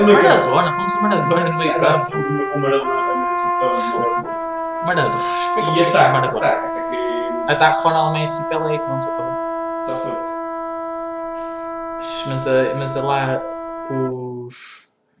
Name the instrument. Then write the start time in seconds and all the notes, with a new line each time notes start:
trombone
0.00 F4
2.11 G4
2.83 F4
4.24 E4
4.93 F4
6.36 E4